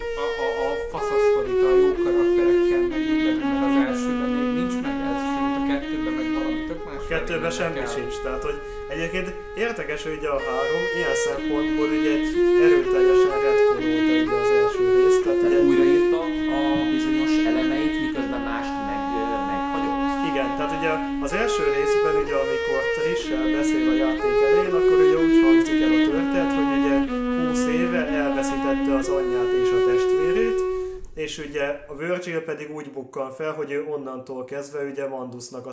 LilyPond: \new Staff \with { instrumentName = "viola" } { \time 4/4 \tempo 4 = 62 ais'4 gis'8 fis'8 f'4 dis'8 cis'8 | b4 cis'4 dis'4 gis'4~ | gis'2~ gis'8. ais'4 dis'16~ | dis'8. f'8 fis'8 gis'8 dis'8 gis'8 fis'8 f'16~ |
f'8. dis'2 cis'4~ cis'16~ | cis'2 gis'4 ais'4 | dis'4 gis'8 fis'8 e'8 dis'8 cis'4 | b4 cis'4 fis'2 | }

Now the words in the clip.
a, a, a faszasztorit, a jó karakterekkel, meg mindenem, mert az elsőben még nincs meg ez, sőt a kettőben meg valami tök más. A kettőben semmi el. sincs, tehát hogy egyébként érdekes, hogy ugye a három ilyen szempontból ugye egy erőteljesen retkonolta ugye az első részt. Tehát, tehát ugye... újraírta a bizonyos elemeit, miközben mást meg, meghagyott? Igen, tehát ugye az első részben ugye amikor Trissel beszél a játék elején, akkor ugye úgy hangzik el a történet, hogy ugye 20 éve elveszítette az anyját és a test testvérét, és ugye a Virgil pedig úgy bukkan fel, hogy ő onnantól kezdve ugye Mandusnak a